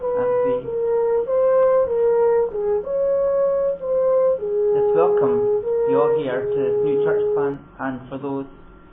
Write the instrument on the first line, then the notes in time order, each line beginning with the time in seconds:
horn
0.00 B4
0.64 A#4
1.26 C5
1.87 A#4
2.51 G#4
2.83 C#5
3.80 C5
4.38 G#4
5.62 A#4
6.29 G#4